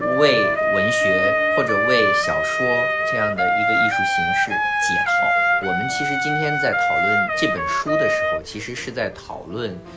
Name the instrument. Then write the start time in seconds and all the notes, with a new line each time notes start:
trumpet
0.00 D5
0.55 D#5
1.68 D5
2.22 D#5
3.37 F5
3.91 G5
4.49 G#5
5.06 F5
5.62 F#5
6.72 F5
7.28 D#5
7.56 C#5
7.86 D#5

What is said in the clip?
为文学或者为小说这样的一个艺术形式解套。我们其实今天在讨论这本书的时候，其实是在讨论